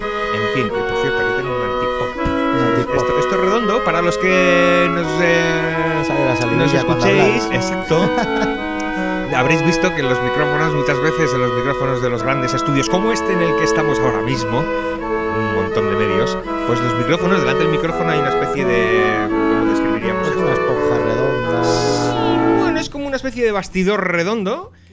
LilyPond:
<<
  \new Staff \with { instrumentName = "oboe" } { \time 4/4 \tempo 4 = 84 dis''4 fis''4 dis''4 e''4 | dis''2 e''4 fis''4 | gis''2 fis''2~ | fis''4 gis''4 fis''4 dis''4~ |
dis''4 e''4 cis''2 | b'4 cis''4 dis''4 e''4 | dis''4 e''4 d''4 cis''8 b'8 | cis''8 d''8 b'2 a'4 | }
  \new Staff \with { instrumentName = "viola" } { \time 4/4 b'4 cis''4. b'4 ais'8 | b'4 c''4 cis''4 b'4~ | b'4 cis''2 b'4~ | b'1~ |
b'2 a'2 | b'4 a'2 b'4 | a'4 gis'4 fis'8. e'4~ e'16 | a'2 gis'4 e'4 | }
  \new Staff \with { instrumentName = "clarinet" } { \time 4/4 gis'4 fis'2 e'4 | fis'4 gis'2 fis'4 | e'2. dis'8 cis'8 | dis'4 e'4 fis'2~ |
fis'4 e'2.~ | e'2 fis'4 e'4 | fis'4 b4 a8 b8 cis'4 | fis'2 e'8 d'8 cis'4 | }
  \new Staff \with { instrumentName = "bassoon" } { \time 4/4 gis4 ais4 b4 cis'4 | b4 gis4 cis'4 dis'4 | e'8 dis'8 cis'8 b8 a8 fis8 b8 a8 | gis8 fis8 e4 b2~ |
b4 gis4 a2 | gis4 a4 gis8 fis8 gis4 | fis4 e4 fis8 gis8 a8 gis8 | fis8 e8 d4 e4 a,4 | }
>>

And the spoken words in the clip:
En fin, y por cierto, aquí tengo un antipop. Esto, esto es redondo para los que nos, eh, Sale la nos cuando escuchéis. habláis. Exacto. Habréis visto que en los micrófonos, muchas veces en los micrófonos de los grandes estudios, como este en el que estamos ahora mismo, con un montón de medios, pues los micrófonos, delante del micrófono hay una especie de. ¿Cómo describiríamos Pues esto? una esponja redonda. Sí, bueno, es como una especie de bastidor redondo.